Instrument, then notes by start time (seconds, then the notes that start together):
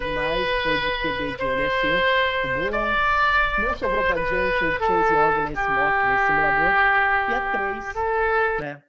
oboe
0.00 B4
1.38 C5
2.71 D5
3.82 C5
4.15 B4
4.80 A4
5.55 G4
7.94 A4